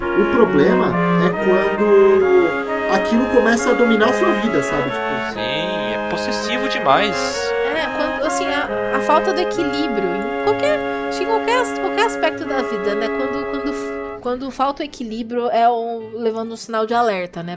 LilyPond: <<
  \new Staff \with { instrumentName = "trumpet" } { \time 4/4 \tempo 4 = 135 ais'4. c''8 d''4 dis''4 | c''4 f''4 dis''4 gis''4 | f''4 dis''4 e''4 fis''4 | gis''2~ gis''8 dis''4 f''8~ |
f''8 fis''4 gis''4 f''4 dis''8~ | dis''4. f''2~ f''8~ | f''1 | e''1 | }
  \new Staff \with { instrumentName = "clarinet" } { \time 4/4 f'4 fis'4 gis'4 ais'4 | gis'1~ | gis'4 c''4 cis''2 | c''2.~ c''8 cis''8~ |
cis''4. dis''4 cis''4 c''8~ | c''4. cis''2~ cis''8~ | cis''1 | gis'1 | }
  \new Staff \with { instrumentName = "trombone" } { \time 4/4 cis'4. dis'8 f'4 dis'4~ | dis'4 cis'4 dis'2 | cis'4 gis'2 a'4 | dis'2~ dis'8 gis'4.~ |
gis'8 ais'4 dis'4 f'8 fis'8 gis'8~ | gis'1~ | gis'1 | cis'1 | }
  \new Staff \with { instrumentName = "cello" } { \time 4/4 ais8 gis8 fis4 f4 g4 | gis4 cis'2 c'4 | cis'4 gis4 cis'8 b8 a4 | gis2.~ gis8 cis'8 |
c'8 ais4 c'4 cis'4 gis8~ | gis4. cis'2~ cis'8~ | cis'1~ | cis'1 | }
>>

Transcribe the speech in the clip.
O problema é quando aquilo começa a dominar a sua vida, sabe? Tipo, Sim, é possessivo demais. É, quando, assim, a, a falta do equilíbrio em qualquer, em qualquer, qualquer aspecto da vida, né? Quando, quando quando falta o equilíbrio é um, levando um sinal de alerta, né?